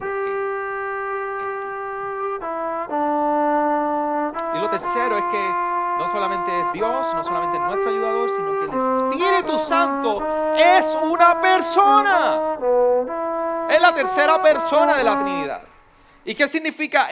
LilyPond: \new Staff \with { instrumentName = "trombone" } { \time 4/4 \tempo 4 = 124 g'1~ | g'4 e'4 d'2~ | d'4 e'4 f'2~ | f'2 e'4 f'4 |
g'2 c'4 f'8 dis'8 | cis'4 dis'2 e'4~ | e'8 cis'8 dis'4 b4 e'4~ | e'4 fis'4 e'8 d'8 cis'4 | }